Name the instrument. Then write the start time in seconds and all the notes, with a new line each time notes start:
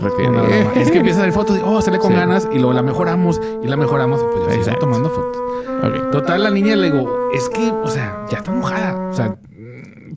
bassoon
0.00 B3
0.94 A3
3.75 A#3
4.69 B3
5.65 C4
6.60 C#4
7.03 B3
7.50 A3
7.96 G#3
8.45 F#3